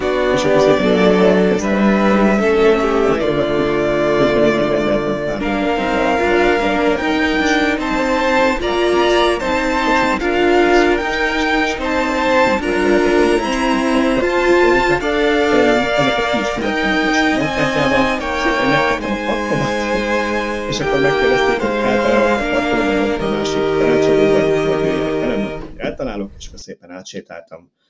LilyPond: <<
  \new Staff \with { instrumentName = "violin" } { \time 4/4 \tempo 4 = 75 d''2 e''2 | d''2~ d''8. f''4~ f''16~ | f''8. g''4 a''4 ais''4 a''16~ | a''8. f''4 g''4 a''4 ais''16~ |
ais''4.~ ais''16 a''4 f''4~ f''16~ | f''8. g''4 gis''4 g''4 gis''16~ | gis''2 g''4 f''4~ | f''4 dis''2. | }
  \new Staff \with { instrumentName = "violin" } { \time 4/4 fis'8 g'8 a'4 b'4 a'8 g'8 | f'2~ f'8. ais'4~ ais'16~ | ais'4.~ ais'16 c''4 d''4 c''16~ | c''8. ais'2 c''4 ais'16~ |
ais'8. c''2 d''4~ d''16~ | d''8. dis''2 cis''4 c''16~ | c''2 g'4 c''4 | ais'1 | }
  \new Staff \with { instrumentName = "viola" } { \time 4/4 d'2. cis'4 | a2~ a8. d'8 dis'8 f'16~ | f'16 d'8 dis'2 f'4 dis'16~ | dis'8. f'4 dis'2 f'16~ |
f'8. c'4 f'4 a'4 ais'16~ | ais'4.~ ais'16 dis'2~ dis'16~ | dis'1 | d'4 g'2. | }
  \new Staff \with { instrumentName = "cello" } { \time 4/4 b4 fis4 g4 a4 | d2~ d8. ais8 c'8 d'16~ | d'16 ais8 dis'8 d'8 c'4 ais4 c'16~ | c'8. d'4 dis'4 c'4 d'16~ |
d'8. e'4 f'4 d'4 ais16~ | ais8. dis'4 c'4 ais4 gis16~ | gis2 ais4 gis4 | ais4 dis2. | }
>>